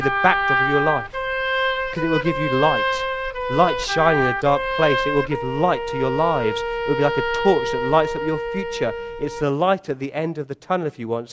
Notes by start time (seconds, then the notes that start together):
0.00 G4
1.13 C5
1.96 B4
2.24 C5
3.33 B4
3.87 G4
4.44 C5
5.29 A#4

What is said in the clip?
the backdrop of your life, because it will give you light light shining in a dark place. It will give light to your lives. It will be like a torch that lights up your future. It's the light at the end of the tunnel, if you want.